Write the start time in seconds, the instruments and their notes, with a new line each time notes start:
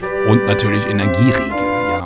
0.00 tuba G3, trombone G4, horn B4, trumpet D5
0.98 tuba C4, horn C5, trumpet E5
1.49 tuba D4, trombone F4, horn B4, trumpet F5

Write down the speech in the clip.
Und natürlich Energieriegel, ja.